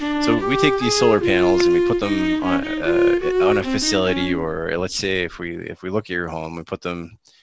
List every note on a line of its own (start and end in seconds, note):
0.00 0.40 D4
0.40 0.80 G4
0.80 1.20 G#4
1.20 2.01 F4
2.03 2.42 D#4
2.42 2.62 C#4
2.62 2.82 D#4
2.85 3.20 F4
3.20 3.61 F#4
3.63 3.81 C4
3.81 4.02 D#4
4.03 4.44 C#4